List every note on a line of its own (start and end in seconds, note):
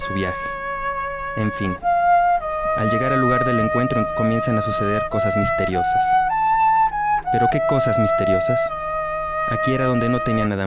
0.00 1.79 C#5
1.81 2.40 F5
2.40 5.10 D#5
5.10 5.70 E5
5.71 6.29 F#5
6.29 6.89 A5
6.90 7.20 G#5
7.24 7.51 F#5
7.51 8.68 E5
8.68 10.48 D#5